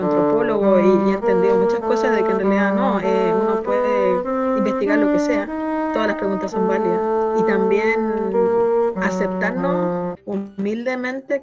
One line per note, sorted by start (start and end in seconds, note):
0.00 0.59 D3
0.60 1.20 G3
1.20 1.80 A#3
1.80 2.40 A3
2.42 3.01 G3
3.01 3.62 A3
3.64 4.23 B3
4.23 4.84 C4
4.85 5.45 D4
5.46 6.51 D#4
6.51 8.31 A3
8.31 8.92 A#3
8.94 9.55 F#3
9.55 10.15 F3